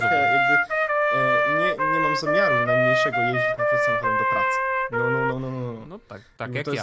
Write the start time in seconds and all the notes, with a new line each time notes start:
0.00 F5
0.69 D#5
0.88 D5
1.78 C5
2.25 D5
2.66 D#5
3.12 F5
3.33 D#5
3.58 D5
4.03 C5
4.92 A#4